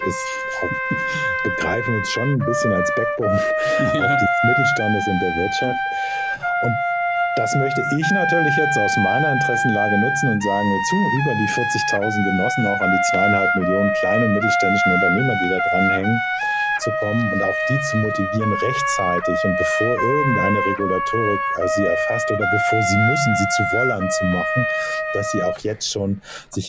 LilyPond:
\new Staff \with { instrumentName = "trumpet" } { \time 4/4 \tempo 4 = 75 c''2. d''4 | dis''4 f''4 g''2 | f''2 g''2~ | g''4 ais''4 gis''4 fis''4 |
f''4 dis''4 f''4 fis''8 f''8 | fis''8 gis''8 dis''2 cis''4 | dis''4 c''4 cis''4 dis''4 | f''2 dis''2 | }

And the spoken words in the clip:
ist auch, begreifen wir uns schon ein bisschen als Backbone ja. auch des Mittelstandes und der Wirtschaft. Und das möchte ich natürlich jetzt aus meiner Interessenlage nutzen und sagen zu, über die 40.000 Genossen, auch an die zweieinhalb Millionen kleine und mittelständischen Unternehmer, die da dranhängen, zu kommen und auch die zu motivieren, rechtzeitig und bevor irgendeine Regulatorik sie erfasst oder bevor sie müssen, sie zu Wollern zu machen, dass sie auch jetzt schon sich